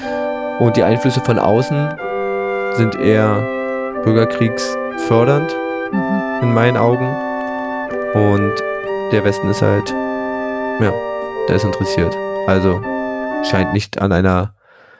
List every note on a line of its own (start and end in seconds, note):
0.00 1.99 B3
0.00 1.98 D4
0.00 1.97 D5
0.00 1.97 G5
1.97 2.96 G3
1.97 6.88 G4
1.97 2.95 B4
1.97 2.93 F5
2.93 3.94 C4
2.93 3.94 C5
2.93 3.92 E5
3.93 4.94 B3
3.93 4.91 D5
3.93 4.43 D5
4.45 4.94 C5
4.91 5.90 E4
4.91 5.92 B4
4.91 5.89 G5
5.90 7.87 C4
5.90 6.89 E5
5.90 6.41 A5
6.41 6.90 B5
6.88 7.86 F#4
6.88 9.84 D5
6.88 7.89 A5
7.89 8.37 B3
7.89 13.29 G4
7.89 8.86 D5
8.37 8.84 A3
8.84 9.82 G3
8.84 9.84 A#5
9.85 10.85 C4
9.85 10.82 D#5
9.85 10.83 A5
10.82 11.33 A#3
10.82 11.32 D5
10.82 12.80 A#5
11.33 11.82 A3
11.33 11.81 C5
11.81 12.81 G3
11.81 12.80 D5
12.82 13.31 C4
12.82 13.75 D#5
12.82 13.75 A5
13.29 13.75 D4
13.29 13.75 F#4